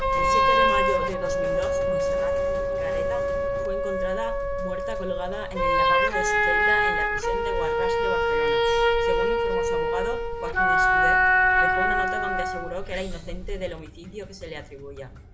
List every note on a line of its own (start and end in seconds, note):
0.00 1.11 C5
1.11 5.55 C#5
5.55 6.10 C5
6.11 7.22 G#4
7.22 10.53 A#4
10.53 12.75 F#4